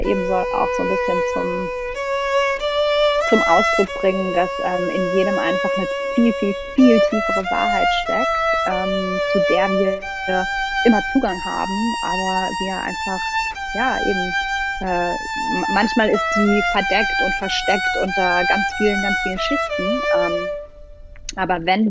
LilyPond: \new Staff \with { instrumentName = "violin" } { \time 4/4 \tempo 4 = 93 b'2. cis''4 | d''4 e''4 cis''2~ | cis''2~ cis''8 d''8 e''8 f''8~ | f''8 e''4 d''2 g''8~ |
g''4. ais''2~ ais''8 | a''4 g''2 a''4~ | a''4 e''8 f''8 g''4 fis''4 | g''4 fis''4 e''8 d''4. | }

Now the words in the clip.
eben soll auch so ein bisschen zum, zum Ausdruck bringen, dass ähm, in jedem einfach eine viel, viel, viel tiefere Wahrheit steckt, ähm, zu der wir immer Zugang haben, aber wir einfach, ja, eben, äh, manchmal ist die verdeckt und versteckt unter ganz vielen, ganz vielen Schichten. Ähm, aber wenn